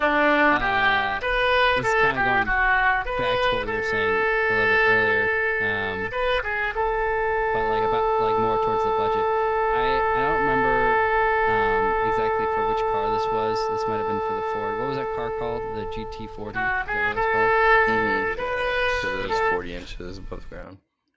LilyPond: \new Staff \with { instrumentName = "oboe" } { \time 4/4 \tempo 4 = 98 d'4 g'4 b'4 a'8 g'8 | fis'4 b'4 a'2~ | a'2 b'8 gis'8 a'4~ | a'1~ |
a'1~ | a'1~ | a'2. fis'8 gis'8 | a'2 b'4. a'8 | }